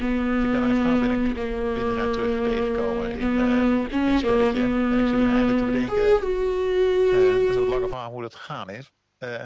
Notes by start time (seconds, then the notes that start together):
0.00 B3
1.35 A#3
3.20 B3
3.92 C#4
4.23 A#3
4.54 B3
5.88 G#4
6.22 F#4